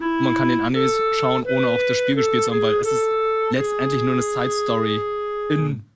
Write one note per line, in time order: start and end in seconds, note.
0.00 0.71 E4
0.72 1.43 A4
1.44 2.15 B4
2.15 2.50 A4
2.50 2.84 G#4
2.84 3.55 A4
3.56 5.70 G#4